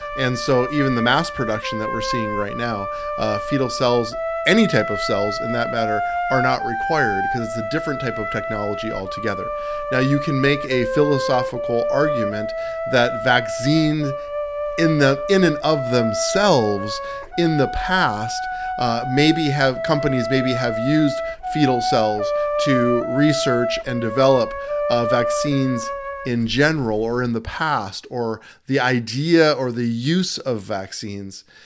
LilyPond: \new Staff \with { instrumentName = "flute" } { \time 4/4 \tempo 4 = 73 d''2 c''4 d''4~ | d''4 e''2 f''4 | g''4 e''2 d''4~ | d''4 c''4 d''4 e''4~ |
e''4 d''2 e''4 | cis''4 fis''2. | e''2 fis''4 d''4 | e''4 cis''4 d''4 cis''4 | }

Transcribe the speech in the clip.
And so, even the mass production that we're seeing right now, uh, fetal cells any type of cells in that matter are not required because it's a different type of technology altogether. Now you can make a philosophical argument that vaccines in the in and of themselves in the past uh, maybe have companies maybe have used fetal cells to research and develop uh, vaccines in general or in the past or the idea or the use of vaccines